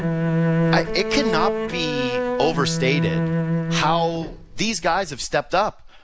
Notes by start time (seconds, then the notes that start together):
0.00 E3
0.85 A3
1.70 B3
2.52 E3